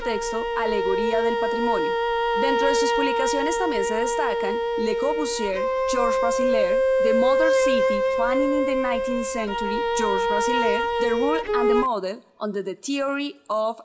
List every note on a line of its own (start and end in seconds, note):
0.00 5.53 A#4
5.54 9.47 C5
9.47 11.44 A#4
11.46 11.86 G#4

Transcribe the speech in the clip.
texto Alegoría del Patrimonio, Dentro de sus publicaciones también se destacan Le Corbusier, Georges Brasiler, The Modern City Planning in the 19th Century, Georges Brasiler, The Rule and the Model Under the Theory of